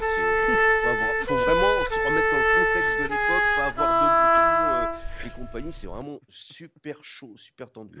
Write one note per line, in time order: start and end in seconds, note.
0.00 1.25 A4
1.27 1.89 B4
1.90 3.09 A4
3.09 3.72 G#4
3.76 5.01 E4